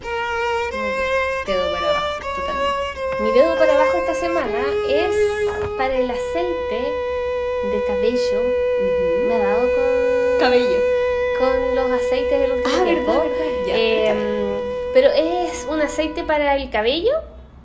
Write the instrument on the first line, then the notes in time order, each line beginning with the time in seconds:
violin
0.02 A#4
0.71 C5
1.46 D5
2.22 C#5
2.95 C5
4.43 G#4
5.94 B4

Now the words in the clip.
Muy bien. Dedo para abajo, totalmente. Mi dedo para abajo esta semana es para el aceite de cabello. Me ha dado con... Cabello. con los aceites del último Ah, tiempo. verdad, verdad. Ya, Eh, pero es un aceite para el cabello